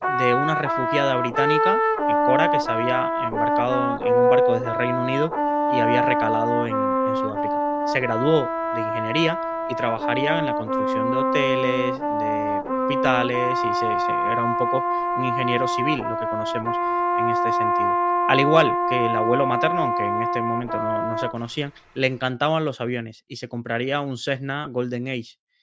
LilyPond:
\new Staff \with { instrumentName = "trombone" } { \time 4/4 \tempo 4 = 90 fis'4 e'4 a'4 d'4 | e'4 d'8 cis'8 b4 e'4 | d'2 c'4 d'4 | e'2. d'4 |
c'2 d'4 c'4 | f'1 | e'4 f'2.~ | f'2. e'4 | }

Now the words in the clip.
de una refugiada británica, eh, Cora, que se había embarcado en un barco desde Reino Unido y había recalado en, en Sudáfrica. Se graduó de ingeniería y trabajaría en la construcción de hoteles, de hospitales y se, era un poco un ingeniero civil, lo que conocemos en este sentido. Al igual que el abuelo materno, aunque en este momento no, no se conocían, le encantaban los aviones y se compraría un Cessna Golden Age,